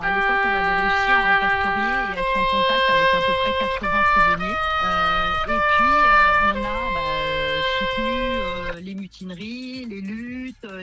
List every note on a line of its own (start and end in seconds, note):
0.02 2.15 G4
2.15 3.79 C5
3.82 4.36 D5
4.39 5.47 D#5
5.47 6.54 D5
6.54 8.72 C5